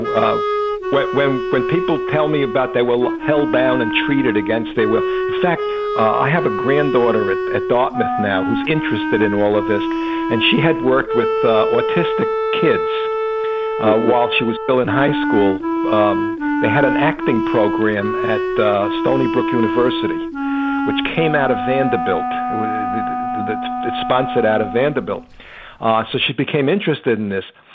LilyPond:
\new Staff \with { instrumentName = "clarinet" } { \time 4/4 \tempo 4 = 76 gis'4 fis'2~ fis'8. e'16 | dis'2 fis'4 gis'4 | fis'2 b8 cis'8 dis'4 | e'2 a'2~ |
a'2~ a'8. d'4 e'16~ | e'8. d'4 e'4 fis'4 e'16~ | e'4.~ e'16 cis'4 b4~ b16~ | b1 | }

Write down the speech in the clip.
Mm-hmm. Uh, when when when people tell me about they were held down and treated against their will. In fact, uh, I have a granddaughter at, at Dartmouth now who's interested in all of this, and she had worked with uh, autistic kids uh, while she was still in high school. Um, they had an acting program at uh, Stony Brook University, which came out of Vanderbilt. It was the, the, it's sponsored out of Vanderbilt. Uh, so she became interested in this,